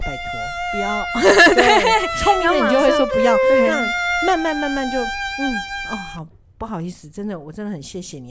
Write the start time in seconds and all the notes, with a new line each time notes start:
0.01 F5
1.85 E5
2.48 D5
3.10 C5
3.71 F5
4.32 G5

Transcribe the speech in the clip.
拜托。”不要，对， 聪明的你就会说不要。那慢慢慢慢就嗯哦，好不好意思，真的我真的很谢谢你。